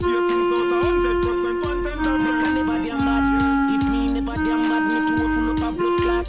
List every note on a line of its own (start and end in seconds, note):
0.00 1.92 F4
1.95 2.89 D#4
2.89 4.32 C#4
4.32 5.75 D#4
5.75 6.23 F4